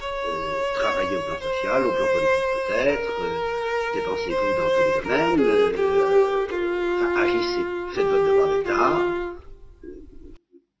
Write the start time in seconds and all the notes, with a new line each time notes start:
0.00 C#5
1.40 C5
2.88 A#4
4.29 C5
5.04 A#4
5.37 G#4
5.76 G4
6.50 F4
7.94 G4
8.65 F4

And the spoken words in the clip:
euh, travaillez au plan social, au plan politique peut-être, euh, dépensez-vous dans tous les domaines, euh, enfin agissez, faites votre devoir d'État.